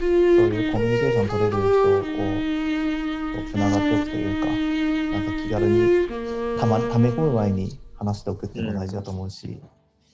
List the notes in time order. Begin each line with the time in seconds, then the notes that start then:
0.00 F4
0.51 D#4
0.75 A#4
1.28 G#4
1.51 G4
2.01 D#4
3.55 D4
4.06 D#4
5.57 F4
6.09 A#3